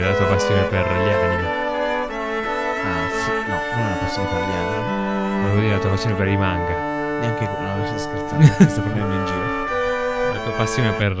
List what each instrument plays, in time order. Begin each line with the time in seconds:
0.00 cello G#3, trombone B3, oboe B4, violin E5
0.38 violin D5
0.69 cello A3, trombone E4, oboe A4, violin C5
1.39 cello B3, trombone D4, violin D5
1.71 oboe G#4
2.07 cello A3, trombone C#4, oboe A4, violin E5
2.43 cello B3, trombone D4
2.77 cello C#4, trombone E4
3.11 cello A3, trombone C#4
3.44 trombone D4, cello D4, violin F#5
3.81 cello C#4
4.15 cello B3, oboe B4
4.49 cello A3
4.86 cello G3, violin E5
5.54 cello A3, trombone C#4, oboe A4
6.22 cello D3, trombone D4, violin F#5
8.28 cello D4
8.98 cello C#4, trombone A4, oboe D5
9.67 cello B3, trombone B4, violin G5
10.34 cello A3, trombone E4, oboe C#5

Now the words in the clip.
la tua passione per gli anime. Ah, sì, no, non ho una passione per gli anime. Volevo dire la tua passione per i manga. Neanche que- no, sto scherzando, ti sto prendendo in giro. La tua passione per